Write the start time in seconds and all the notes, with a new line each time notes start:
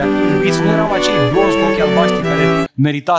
0.00 G3 B3 D4 G4
0.23 F#3
0.43 E3 E4
0.63 C#4
0.86 B3 D4 F#4 D5
1.10 G#4
1.32 A3 E4 A4 C#5
1.54 G3
1.77 F#3 A3 D5
2.01 B3
2.19 E3 G4 E5
2.26 C#4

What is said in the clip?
a fi iubiți, nu eram acei blonzi cu ochii albaștri care merita